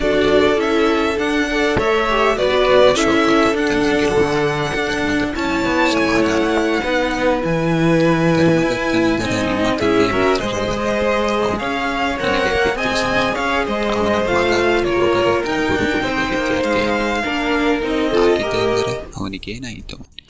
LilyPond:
<<
  \new Staff \with { instrumentName = "violin" } { \time 4/4 \tempo 4 = 101 d''4 e''4 fis''4 e''4 | d''4 e''4 fis''2~ | fis''4 a''4 gis''8 fis''4.~ | fis''8 gis''2.~ gis''8~ |
gis''8 e''4 dis''2 f''8~ | f''8 fis''4 gis''4 f''8 dis''4 | f''4 cis''4 g''2 | f''2 dis''2 | }
  \new Staff \with { instrumentName = "violin" } { \time 4/4 a'2~ a'8 d''8 cis''4 | b'4 a'2.~ | a'4 cis''2~ cis''8 b'8~ | b'2.~ b'8 dis''8~ |
dis''8 gis'8 ais'8 c''2 cis''8~ | cis''4. dis''4 cis''8 c''4~ | c''4 ais'2 c''4~ | c''4 ais'4. a'8 ais'4 | }
  \new Staff \with { instrumentName = "viola" } { \time 4/4 fis'4 e'4 d'8 a'4 g'8 | fis'4 e'4 d'2~ | d'4 e'2~ e'8 dis'8~ | dis'8 e'2. dis'8~ |
dis'8 e'8 fis'8 gis'2~ gis'8~ | gis'8 ais'4 gis'2~ gis'8 | f'2 dis'2~ | dis'4 d'4 dis'8 f'8 g'4 | }
  \new Staff \with { instrumentName = "cello" } { \time 4/4 d'4 cis'4 d'4 a4 | b4 cis'4 d'4 d4 | d'4 cis'8 b8 a4. b8~ | b8 e2 e'4 c'8~ |
c'8 cis'4 gis2 cis'8~ | cis'8 c'8 ais8 c'4 cis'8 gis4 | a4 ais4 dis'8 d'8 c'8 ais8 | gis4 ais4 c'4 ais4 | }
>>